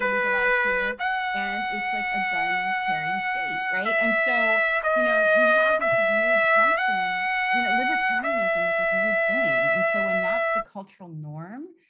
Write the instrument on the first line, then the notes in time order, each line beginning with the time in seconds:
trumpet
0.00 B4
0.99 F#5
3.84 E5
4.83 D#5
5.80 E5
6.77 F#5
8.23 E5